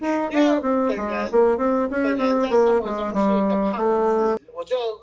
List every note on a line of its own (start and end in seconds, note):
0.00 0.31 D#4
0.32 0.62 D4
0.62 0.93 C4
0.96 1.28 G#3
1.31 1.57 A#3
1.57 1.88 C4
1.90 2.17 C#4
2.17 2.48 C4
2.49 2.81 A#3
2.84 3.13 G#3
3.13 3.76 G3
3.76 4.37 A3